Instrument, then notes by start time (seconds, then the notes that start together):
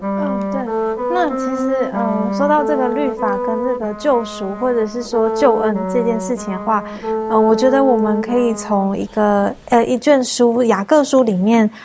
bassoon
0.00 G3
0.64 A3
0.96 B3
1.27 C4
1.91 G3
2.55 A3
3.16 B3
3.81 G#3
5.10 A3
5.72 F#3
6.35 G#3
7.01 A3
8.25 G#3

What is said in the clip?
嗯，对。那其实，呃，说到这个律法跟这个救赎，或者是说救恩这件事情的话，呃，我觉得我们可以从一个呃一卷书雅各书里面，